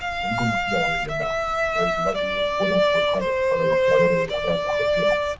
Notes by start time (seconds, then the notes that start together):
0.00 F5
1.08 E5
2.14 D5
3.19 C5
4.29 D5